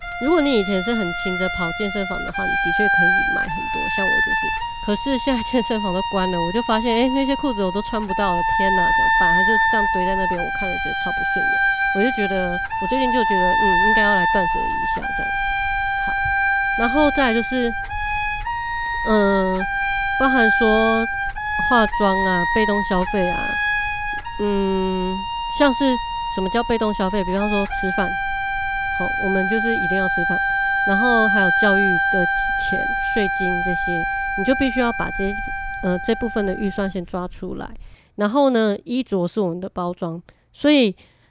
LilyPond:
\new Staff \with { instrumentName = "oboe" } { \time 4/4 \tempo 4 = 52 f''2 g''4 a''4 | ais''2. a''4~ | a''4 g''2 a''4~ | a''4 g''2~ g''8 gis''8 |
ais''4 g''4. gis''8 ais''4 | gis''4 ais''2~ ais''8. gis''16 | g''1~ | g''1 | }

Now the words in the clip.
如果你以前是很勤着跑健身房的话，你的确可以买很多。像我就是，可是现在健身房都关了，我就发现，哎，那些裤子我都穿不到了，天哪，怎么办？它就这样堆在那边，我看了觉得超不顺眼。我就觉得，我最近就觉得，嗯，应该要来断舍离一下这样子。好，然后再就是，嗯，包含说化妆啊，被动消费啊。嗯，像是什么叫被动消费？比方说吃饭，好，我们就是一定要吃饭，然后还有教育的钱、税金这些，你就必须要把这呃这部分的预算先抓出来。然后呢，衣着是我们的包装，所以